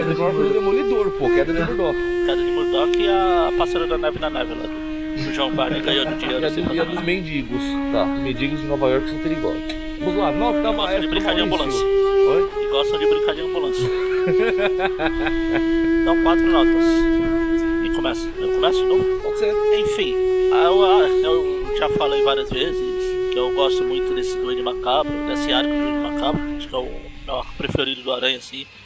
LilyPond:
\new Staff \with { instrumentName = "viola" } { \time 4/4 \tempo 4 = 72 g'4. f'16 e'16 f'2~ | f'4 dis'2.~ | dis'4 cis'4 dis'2 | d'4 dis'4 g'4 gis'4 |
fis'2 e'2~ | e'2 fis'4 gis'4 | fis'2 gis'4 fis'4~ | fis'2 d'2 | }